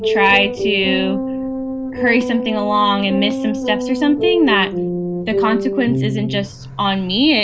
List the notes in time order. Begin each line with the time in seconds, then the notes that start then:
0.00 A3
0.29 B3
0.58 G3
0.83 C4
1.94 B3
3.07 C4
3.61 B3
4.18 A3
4.45 G3
4.71 F3
5.30 G3
5.86 C3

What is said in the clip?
try to hurry something along and miss some steps or something that the consequence isn't just on me